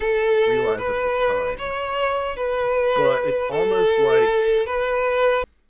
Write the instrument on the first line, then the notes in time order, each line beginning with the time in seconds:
violin
0.00 A4
0.78 B4
1.58 C#5
2.36 B4
3.51 A4
4.66 B4